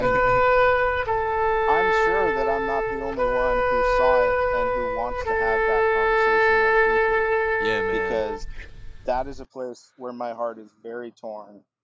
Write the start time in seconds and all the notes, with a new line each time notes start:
0.00 B4
1.06 A4
3.17 B4
5.25 A4